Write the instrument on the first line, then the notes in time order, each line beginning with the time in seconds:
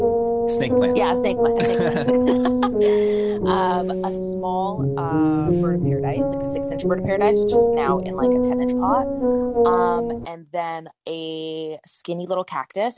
tuba
0.00 A#3
0.69 B3
1.37 A#3
2.05 B3
2.72 G#3
3.41 F#3
4.77 C#3
5.10 D#3
5.46 F3
5.82 C#3
6.16 C#4
6.82 F#3
7.16 G#3
7.52 A#3
7.86 F#3
8.19 B3
8.87 C#4
9.21 B3
9.53 A#3